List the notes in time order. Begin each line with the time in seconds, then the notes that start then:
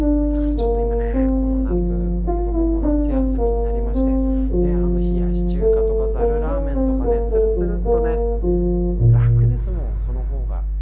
0.00 D4
0.58 A#3
1.13 C4
1.68 F3
2.27 F4
2.52 E4
2.82 D4
3.10 C4
3.38 A#3
3.94 C4
4.51 F3
5.59 A3
6.18 A#3
6.46 C#4
6.74 C4
7.04 A#3
7.30 A3
7.55 F3
7.85 A#3
8.42 F3
8.98 A#2